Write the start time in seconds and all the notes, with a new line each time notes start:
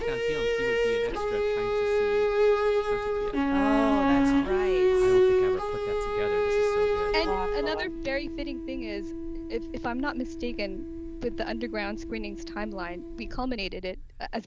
0.00 A#4
1.15 G#4
3.33 C#4
4.46 F#4
5.58 G#4
7.80 E4